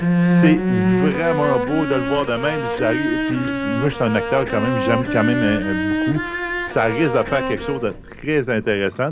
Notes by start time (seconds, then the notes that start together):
0.00 F3
0.56 F#3
1.12 B3
1.67 C#4
2.23 A#3
2.78 D#4
3.34 C#4
3.90 A#3
4.48 C4
5.05 D4
5.61 D#4
6.15 F4
6.70 A#3
7.28 C4
7.57 A#3